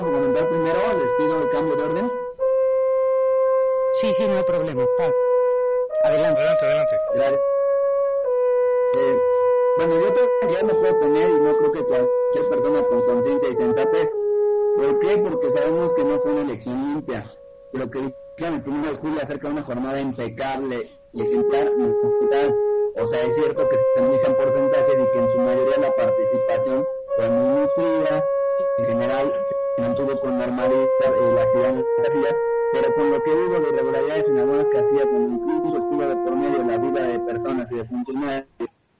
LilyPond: \new Staff \with { instrumentName = "horn" } { \time 4/4 \tempo 4 = 51 b'2 c''2 | b'4 dis''4 cis''4 b'4~ | b'4 a'4 b'4. a'8 | gis'4 b'4 cis''2~ |
cis''2 gis'4. ais'8 | c''2. cis''4~ | cis''2 c''4 ais'4~ | ais'4 gis'4 f'2 | }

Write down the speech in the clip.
comentar primero, les pido el cambio de orden. Sí, sí, no hay problema. Pa- Adelante. Adelante, adelante. Gracias. Eh, bueno, yo todavía no puedo tener y no creo que cualquier persona con conciencia y sensatez. ¿Por qué? Porque sabemos que no fue una elección limpia. Pero que dijeron el primero de julio acerca de una jornada impecable y ejemplar, no tal. O sea, es cierto que se analizan porcentajes y que en su mayoría la participación fue muy nutrida. En general, se mantuvo con normalidad eh, la actividad en las casillas, pero con lo que hubo de irregularidades en algunas casillas, como incluso estuvo de por medio la vida de personas y de funcionarios